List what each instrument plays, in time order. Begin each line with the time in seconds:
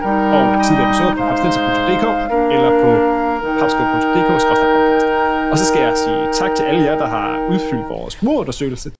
0.00 bassoon G3, clarinet D#4, oboe A#4, flute G5
0.59 oboe D#5
1.16 bassoon G#3, oboe C5, flute F5
2.29 bassoon A#3, clarinet D4, oboe A#4
3.40 bassoon D#3, clarinet D#4, flute G5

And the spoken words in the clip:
og tidligere episoder på papsnenser.dk eller på papskov.dk-podcast. Og så skal jeg sige tak til alle jer, der har udfyldt vores brugerundersøgelse.